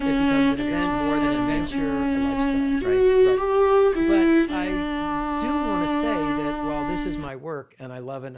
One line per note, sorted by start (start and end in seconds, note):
0.00 0.56 C#4
0.56 1.68 D4
1.71 2.81 C#4
2.81 3.37 F#4
3.37 3.93 G4
3.95 4.48 E4
4.48 7.28 D4